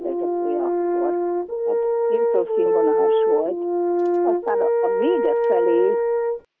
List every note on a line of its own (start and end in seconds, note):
0.00 1.47 F4
1.48 2.46 A#4
2.46 3.44 A4
3.46 4.43 F4
4.43 6.39 A#4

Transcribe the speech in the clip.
vezetője akkor. Tehát írtó színvonalas volt. Aztán a vége felé,